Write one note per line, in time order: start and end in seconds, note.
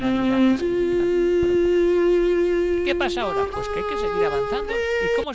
0.00 0.58 C4
0.59 3.20 F4
3.20 3.49 G4
3.52 4.68 G#4
4.68 5.24 A#4